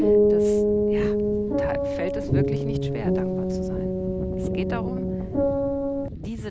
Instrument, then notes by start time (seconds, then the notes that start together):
tuba
0.00 G#3
1.50 C#4
2.30 C#3
3.04 F#3
5.34 C#4